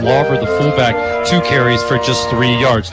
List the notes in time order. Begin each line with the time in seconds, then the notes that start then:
0.00 G3 A#3 D#5 G5
0.43 A3 C4 F5
0.87 A#3 D4 D5
1.10 E4
1.29 F4
1.91 A#5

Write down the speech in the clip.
Lawver, the fullback, two carries for just three yards.